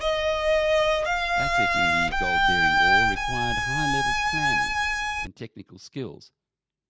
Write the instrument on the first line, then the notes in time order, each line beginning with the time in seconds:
violin
0.00 D#5
1.05 F5
2.11 G5
3.16 G#5